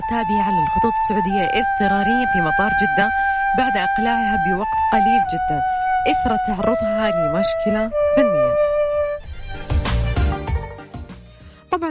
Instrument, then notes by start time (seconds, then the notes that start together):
flute
0.00 A5
1.28 G5
4.59 A5
4.92 G5
5.24 F#5
6.57 E5
7.90 D5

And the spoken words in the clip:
تابعة للخطوط السعودية اضطراريا في مطار جدة بعد إقلاعها بوقت قليل جدا. إثر تعرضها لمشكلة فنية. طبعا